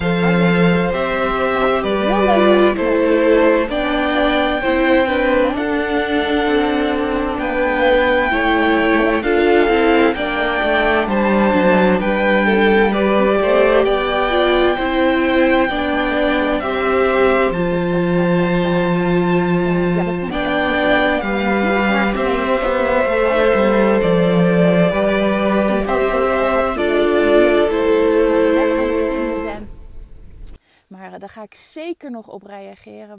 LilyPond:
<<
  \new Staff \with { instrumentName = "violin" } { \time 4/4 \tempo 4 = 65 f''4 e''4 d''4 c''4 | g''2 fis''2 | g''2 f''4 g''4 | a''4 g''4 d''4 g''4~ |
g''2 e''4 a''4~ | a''2 g''4 f''4 | e''2 d''2 | e''4 d''4 c''2 | }
  \new Staff \with { instrumentName = "violin" } { \time 4/4 c''2 b'4 a'4 | d''4 c''8 b'8 a'2 | b'4 cis''4 a'4 d''4 | c''4 b'8 a'8 b'8 c''8 d''4 |
c''4 d''4 c''2~ | c''2 d''4 b'4 | c''2. b'4 | c''4 a'2. | }
  \new Staff \with { instrumentName = "viola" } { \time 4/4 a'4 g'4. f'8 e'4 | d'4 e'8 d'2~ d'8~ | d'4 e'4 f'8 e'8 d'4~ | d'2 g'4. f'8 |
e'4 d'4 g'4 f'4~ | f'2 d'4 g'4~ | g'4 a'2 g'4~ | g'4 f'4 e'2 | }
  \new Staff \with { instrumentName = "cello" } { \time 4/4 f4 c'4 g4 a4 | b4 c'4 d'4 c'4 | b4 a4 d'8 c'8 ais8 a8 | g8 fis8 g4. a8 b4 |
c'4 b4 c'4 f4~ | f2 b4 g4 | c'8 b8 a8 g8 f4 g4 | c'4 d'4 a2 | }
>>